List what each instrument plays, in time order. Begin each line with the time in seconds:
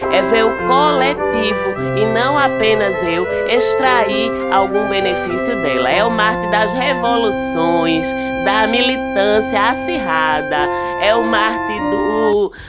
0.00 tuba C4, trombone E4, horn G4, trumpet C5
0.57 tuba F3, trombone F4, horn A4
0.86 trombone E4
1.17 tuba G3, trombone D4, horn B4, trumpet D5
1.48 trombone G4
1.75 tuba C3, horn C5, trumpet E5
2.36 tuba C4
2.66 tuba B3
2.92 tuba A3, trombone A4
3.23 tuba G#3, trombone B4, horn D5
3.52 tuba A3, trombone A4, horn C5
3.83 tuba G3
4.08 tuba C4, trombone G4
4.39 trumpet F5
4.68 horn D5, trumpet G5
5.01 tuba B3
5.29 tuba C4, horn C5, trumpet E5
5.88 tuba F3, trombone F4, trumpet A5
7.04 tuba C4, trombone E4, trumpet G5
10.55 tuba F4, trombone F4, trumpet A5
11.15 tuba E4
11.76 tuba D4, horn D5, trumpet A#5